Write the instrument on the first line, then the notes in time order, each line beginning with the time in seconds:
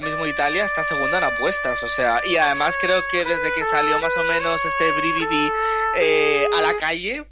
trumpet
0.01 D5
2.39 C#5
3.24 B4
3.60 A4
4.01 B4
4.39 C#5
5.20 A4
6.00 G#4